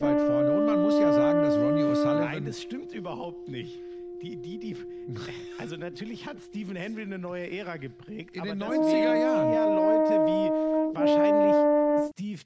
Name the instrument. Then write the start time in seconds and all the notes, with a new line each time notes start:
horn
0.01 D4
2.31 F4
8.66 D#4
10.97 D4